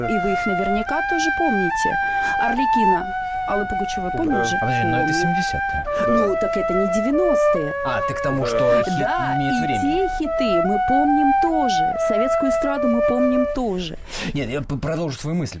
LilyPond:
\new Staff \with { instrumentName = "flute" } { \time 4/4 \tempo 4 = 141 f''2 g''2 | a''8 g''4. a''4 fis''4~ | fis''2 g''2~ | g''4.~ g''16 d''4 e''4~ e''16~ |
e''8. d''4 cis''2 d''16~ | d''8. fis''2.~ fis''16 | e''4 fis''4 g''4 fis''4 | e''2 d''2 | }